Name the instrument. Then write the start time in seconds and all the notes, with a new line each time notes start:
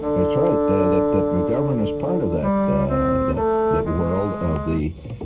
bassoon
0.00 D3
2.41 G3
2.88 C4
3.35 A3
3.84 G#3